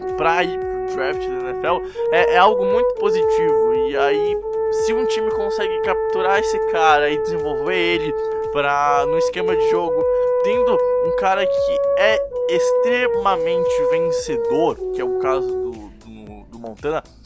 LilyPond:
\new Staff \with { instrumentName = "horn" } { \time 4/4 \tempo 4 = 122 fis'1 | ais'4 b'4 a'2 | gis'4 a'2.~ | a'1~ |
a'2 b'4 a'4 | b'2. cis''4~ | cis''4 b'4. ais'8 b'4~ | b'4 ais'4 fis'2 | }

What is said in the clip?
pra ir pro draft da NFL, é, é algo muito positivo. E aí se um time consegue capturar esse cara e desenvolver ele para no esquema de jogo, tendo um cara que é extremamente vencedor, que é o caso do, do, do Montana,